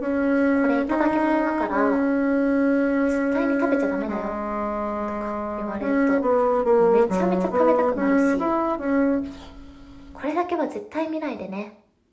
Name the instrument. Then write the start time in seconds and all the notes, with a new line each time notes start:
bassoon
0.00 C#4
0.88 D#4
1.70 C#4
4.07 G#3
5.79 C#4
6.21 B3
6.64 A#3
7.09 F#3
7.50 B3
7.95 C#4
8.38 E4
8.78 C#4